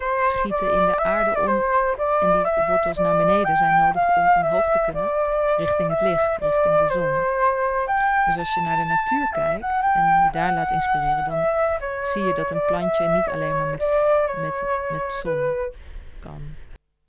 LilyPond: \new Staff \with { instrumentName = "flute" } { \time 4/4 \tempo 4 = 122 c''4 d''4 e''8. d''16 c''4 | d''4 e''4 d''4 g''4 | f''4 e''4 d''2 | e''4 d''4 c''2 |
g''4 a''2 e''8 fis''8 | g''4 fis''2 e''4 | cis''4. d''8 e''4 cis''4 | d''4 cis''2 b'4 | }